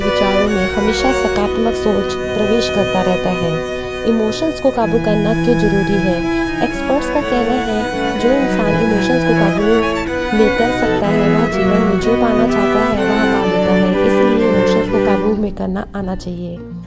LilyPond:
<<
  \new Staff \with { instrumentName = "violin" } { \time 4/4 \tempo 4 = 125 d''4 fis''2 dis''4~ | dis''1~ | dis''2 gis''2~ | gis''2. fis''4~ |
fis''2 gis''2 | fis''8 gis''16 a''16 fis''2 e''4~ | e''4 dis''4 e''4 fis''4 | d''4 b'4 c''4 b'4 | }
  \new Staff \with { instrumentName = "violin" } { \time 4/4 b'4 cis''8 b'8 cis''4 b'4~ | b'1~ | b'1~ | b'2 cis''2 |
b'2.~ b'8 cis''16 dis''16 | cis''4 b'4. a'8 gis'4 | fis'2 g'4 a'4~ | a'4 g'4 a'4 g'4 | }
  \new Staff \with { instrumentName = "viola" } { \time 4/4 fis'1~ | fis'1~ | fis'2 e'2~ | e'1 |
dis'8 cis'8 dis'4 e'2~ | e'4. cis'8 dis'4 b4 | ais4 b2 c'4 | d'1 | }
  \new Staff \with { instrumentName = "cello" } { \time 4/4 b4 ais2 b4~ | b1~ | b2 e2~ | e4 e'8 dis'8 cis'8 b8 a4 |
b8 a8 gis8 fis8 e8 fis8 e4 | a4 b4 b,4 e4 | fis4 b,4 b4 a8 g8 | fis4 g4 fis4 g4 | }
>>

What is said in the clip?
विचारों में हमेशा सकारात्मक सोच प्रवेश करता रहता है। इमोशंस को काबू करना क्यों ज़रूरी है? एक्सपर्ट्स का कहना है, जो इंसान इमोशंस को काबू में कर सकता है, वह जीवन में जो पाना चाहता है, वह पा लेता है। इसलिए इमोशंस को काबू में करना आना चाहिए।